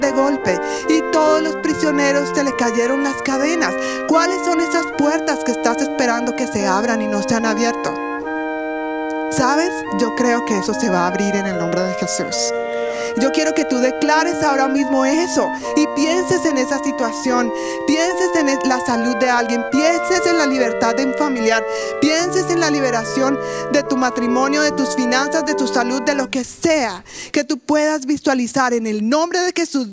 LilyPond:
<<
  \new Staff \with { instrumentName = "trumpet" } { \time 4/4 \tempo 4 = 73 c''2. d''4 | dis''4 f''4 g''2 | gis''2 g''4. gis''8 | ais''4 gis''8 g''8 f''2 |
g''2 a''4 ais''4~ | ais''2 a''4 g''4 | f''4 e''2 d''4~ | d''4 cis''4 d''4 b'4 | }
  \new Staff \with { instrumentName = "horn" } { \time 4/4 g'4 f'8 g'8 a'4 ais'4 | c''4 ais'2. | c''4 ais'2.~ | ais'4 dis''2 d''4 |
dis''2. d''4~ | d''4 c''2 d''8 cis''8 | d''2 cis''4 a'4 | b'4 a'2 g'4 | }
  \new Staff \with { instrumentName = "trombone" } { \time 4/4 dis'8 d'8 c'4 f'2 | g'4 f'4 dis'2~ | dis'4 f'4 dis'2 | f'4 dis'4 c''4 ais'4~ |
ais'2 dis'4 f'4~ | f'4 g'4 f'4. e'8 | f'4 ais'4 a'8 g'8 fis'4 | e'2 d'2 | }
  \new Staff \with { instrumentName = "tuba" } { \time 4/4 c'8 ais8 a8 g8 f4 ais4 | c'4 d'4 dis'4 d'4 | c'4 d'4 dis'2 | d'4 c'8 ais8 gis4 ais4 |
dis'4 d'4 c'4 ais8 c'8 | d'4 e'4 f'4 ais4~ | ais8 a8 g4 a4 d4 | gis4 a8 g8 fis4 g4 | }
>>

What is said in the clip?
de golpe y todos los prisioneros se le cayeron las cadenas. ¿Cuáles son esas puertas que estás esperando que se abran y no se han abierto? ¿Sabes? Yo creo que eso se va a abrir en el nombre de Jesús. Yo quiero que tú declares ahora mismo eso y pienses en esa situación, pienses en la salud de alguien, pienses en la libertad de un familiar, pienses en la liberación de tu matrimonio, de tus finanzas, de tu salud, de lo que sea, que tú puedas visualizar en el nombre de Jesús.